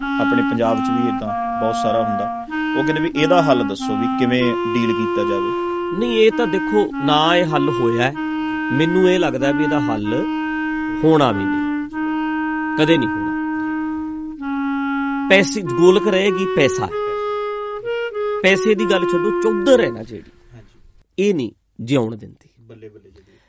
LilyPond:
\new Staff \with { instrumentName = "clarinet" } { \time 4/4 \tempo 4 = 96 cis'4 c'4 ais2 | dis'4 cis'4 c'4 f'4~ | f'2 dis'4 cis'8 dis'8 | f'4 dis'2 d'4 |
dis'2 d'4 dis'4~ | dis'2. cis'4~ | cis'4 f'4 fis'4 gis'4~ | gis'8 ais'8 gis'8 fis'8 f'2 | }